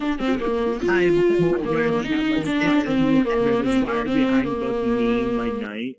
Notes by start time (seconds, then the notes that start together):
0.00 D4
0.18 C4
0.39 A#3
0.81 F4
1.64 A#3
2.03 D#4
2.46 D4
2.85 C4
3.24 A#3
3.64 C4
3.87 A#3
4.06 C4
4.44 A#3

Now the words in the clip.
I'm more gotta, worthy like, of my this squire- than you will ever my be. squire behind both me and my knight,